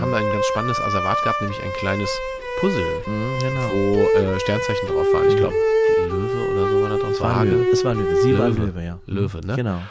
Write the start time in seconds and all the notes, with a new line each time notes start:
0.00 C5
0.57 D5
1.48 C5
2.40 B4
3.04 C5
3.94 A4
4.26 B4
4.87 G4
5.50 A4
6.08 G4
7.34 F#4
7.93 G4